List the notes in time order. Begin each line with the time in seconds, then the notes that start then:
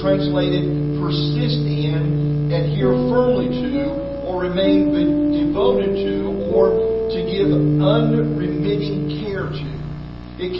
0.00 D3
2.80 B3
3.70 C#4
4.61 D4
5.55 G3
6.49 A3
7.39 D3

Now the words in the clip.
translated persist in, adhere firmly to, or remain devoted to, or to give unremitting care to. It